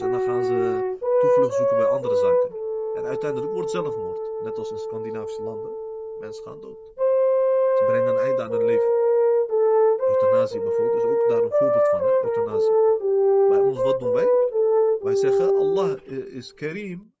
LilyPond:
\new Staff \with { instrumentName = "horn" } { \time 4/4 \tempo 4 = 120 fis'2 b'4 cis''4 | b'4 a'2.~ | a'1~ | a'2 c''2~ |
c''4 ais'2 a'4 | c''4 ais'2 d''4 | c''8 ais'8 a'4 g'4. c''8 | b'4 a'4 g'2 | }